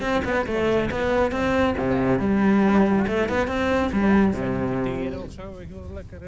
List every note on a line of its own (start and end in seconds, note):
0.00 0.22 C4
0.24 0.46 B3
0.46 0.89 A3
0.90 1.31 B3
1.31 1.75 C4
1.77 2.19 C3
2.19 3.05 G3
3.07 3.28 A3
3.28 3.47 B3
3.47 3.90 C4
3.92 4.33 G3
4.33 5.19 C3